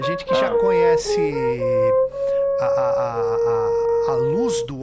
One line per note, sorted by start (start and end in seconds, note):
0.00 0.25 C#5
0.27 0.50 C5
0.50 1.02 A#4
1.05 1.31 G#4
1.31 1.57 A#4
1.58 2.10 C5
2.10 3.13 C#5
3.13 4.69 A#4